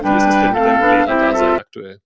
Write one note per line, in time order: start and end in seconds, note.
0.00 0.55 G3
0.00 0.53 D4
0.00 0.53 B4
0.00 0.55 G5
0.53 0.79 A3
0.53 0.80 C4
0.53 1.06 A4
0.53 1.06 F5
0.79 1.06 B3
0.79 1.06 D4
1.06 1.58 C4
1.06 1.34 E4
1.06 1.33 G4
1.06 1.58 E5
1.33 1.58 F4
1.33 1.58 A4